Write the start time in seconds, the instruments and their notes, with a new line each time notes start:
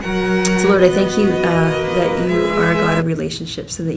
0.00 cello F#3, viola F#4, violin A#4 F#5
0.75 cello B3, violin B4 D#5
1.52 cello A#3
2.27 cello G#3, viola G#4, violin E5